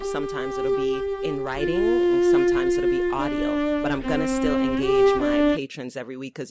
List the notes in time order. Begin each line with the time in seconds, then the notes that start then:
0.00 G4
1.58 F4
3.18 D4
4.03 C4
4.81 G4
5.19 D4